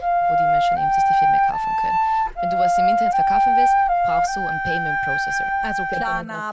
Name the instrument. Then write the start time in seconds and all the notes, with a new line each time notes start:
flute
0.00 F5
0.75 G5
1.51 A5
2.35 F5
3.12 G5
3.88 F5
4.26 G5